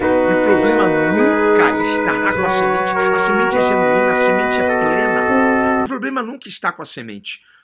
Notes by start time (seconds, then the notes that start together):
0.00 B3 D#4 F#4 B4
0.59 A#3
1.14 G#3 G#4
1.78 B4
2.36 F#3 F#4 C#5
2.95 A#4
3.50 B3 B4 D#5
4.68 A4
5.28 C4